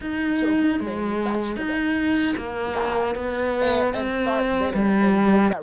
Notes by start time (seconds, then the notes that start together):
0.00 D#4
0.80 G#3
1.56 D#4
2.36 A#3
3.15 B3
3.93 C4
4.73 G3